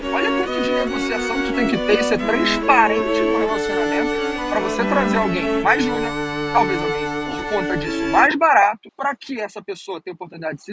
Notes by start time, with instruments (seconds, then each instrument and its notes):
0.00 cello A#3, viola C#4, violin F#4 C#5
0.44 cello B3, viola B3, violin D#5
0.87 cello A#3, viola C#4, violin F#5
1.12 viola B3
1.31 viola C#4
1.53 violin E5
1.73 cello B3, viola B3, violin D5
2.19 cello G#3, violin E4 E5
2.61 cello A3, viola A3, violin C#5
3.06 viola E4, violin A4
3.47 viola D4, cello D4, violin F#5
4.16 cello C#4
4.35 cello B3, violin B4
4.57 cello A3
4.78 cello G3, violin E5
5.21 cello A3, viola C#4, violin A4
5.64 cello D3, viola D4, violin F#5
7.40 cello D4
7.83 cello C#4, viola E4, violin A5